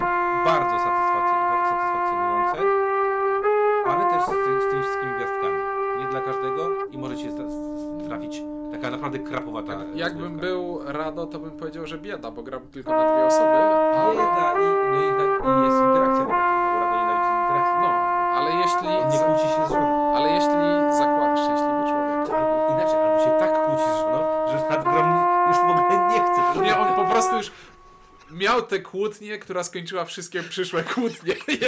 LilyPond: \new Staff \with { instrumentName = "trombone" } { \time 4/4 \tempo 4 = 70 f'2. g'4 | gis'8 f'8 g'2. | d'1~ | d'2. dis'4~ |
dis'8 f'8 g'4 c'4 f'4~ | f'2 dis'4 d'4~ | d'2 dis'2~ | dis'4 f'2 fis'4 | }